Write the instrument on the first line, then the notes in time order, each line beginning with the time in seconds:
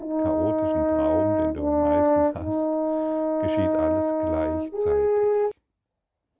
horn
0.00 D#4
1.56 D4
2.36 D#4
4.72 G#4